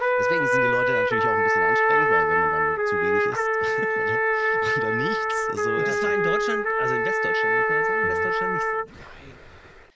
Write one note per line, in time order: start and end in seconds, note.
0.00 1.11 B4
1.11 2.77 A4
2.77 3.33 G#4
3.35 5.56 A4
5.56 6.65 G#4
6.65 8.87 A4